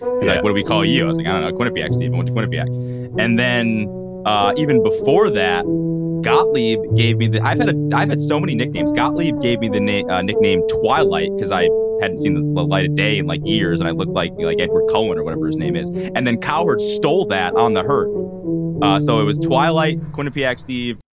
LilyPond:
\new Staff \with { instrumentName = "tuba" } { \time 4/4 \tempo 4 = 96 b4 e4 fis4 b,4~ | b,4 fis2 b8 a8 | gis4 e4 a4 a,4 | d2 d'4 cis'8 b8~ |
b8 a4 g4 a4 d8~ | d4. e4 fis8 gis8 a8~ | a8 dis8 f8 fis4 gis4. | a8 gis8 fis8 e8 d4 e4 | }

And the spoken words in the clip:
And Yeah. like, what do we call you? I was like, I don't know, Quinnipiac Steve. I went to Quinnipiac, and then uh, even before that, Gottlieb gave me the. I've had a. I've had so many nicknames. Gottlieb gave me the na- uh, nickname Twilight because I hadn't seen the, the, light of day in like years, and I looked like like Edward Cullen or whatever his name is. And then Cowherd stole that on the herd. Uh, so it was Twilight, Quinnipiac Steve,